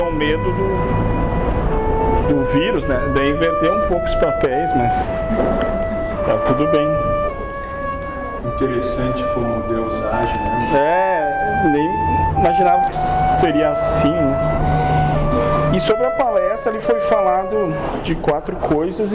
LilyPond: \new Staff \with { instrumentName = "flute" } { \time 4/4 \tempo 4 = 107 b'2. a'4 | b'4 cis''4 d''4 e''4 | fis''4 e''2 d''4~ | d''4 cis''2 d''4~ |
d''2 a''2 | g''4 a''4 g''4 fis''4 | e''2 fis''4 d''4 | e''4 d''8 cis''8 d''4 cis''4 | }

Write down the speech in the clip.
ao medo do, do vírus, né? Daí inverter um pouco os papéis, mas tá tudo bem. Interessante como Deus age, né? É, nem imaginava que seria assim, né? E sobre a palestra, ali foi falado de quatro coisas